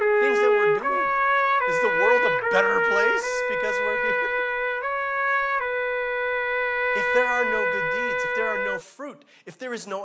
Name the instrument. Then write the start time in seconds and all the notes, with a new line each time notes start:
trumpet
0.00 G#4
0.83 C#5
1.60 B4
2.41 A#4
3.22 B4
4.82 C#5
5.60 B4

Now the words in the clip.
things that we're doing. Is the world a better place because we're here? If there are no good deeds, if there are no fruit, if there is no